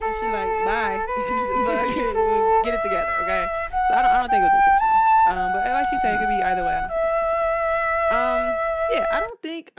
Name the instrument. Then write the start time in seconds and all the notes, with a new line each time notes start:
flute
0.00 A4
1.06 B4
2.14 A4
2.63 E5
3.70 F#5
4.27 G5
4.79 A5
5.33 F#5
6.89 E5